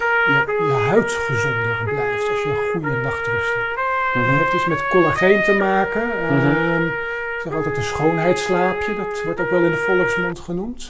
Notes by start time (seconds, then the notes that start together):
0.00 A#4
0.47 G#4
0.94 A#4
1.86 G#4
2.83 A#4
3.77 C5
4.69 C#5
5.15 D#5
5.60 A#4
7.50 G#4
9.37 A#4